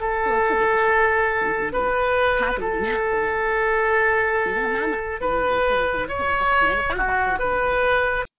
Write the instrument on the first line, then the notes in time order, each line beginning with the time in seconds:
oboe
0.00 A4
1.72 B4
2.60 A4
5.20 B4
6.08 C#5
6.96 F#4
7.38 B4